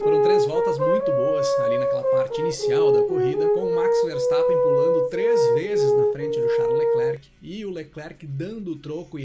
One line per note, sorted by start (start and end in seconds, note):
0.00 0.51 G#4
0.52 0.78 A#4
0.78 1.00 C5
1.00 2.02 C#5
2.02 2.28 C5
2.30 2.55 A#4
2.59 3.08 G#4
3.08 3.33 F#4
3.33 3.58 G#4
3.58 4.09 A#4
4.10 5.11 B4
5.11 5.62 A#4
5.62 6.14 G#4
6.18 7.17 A#4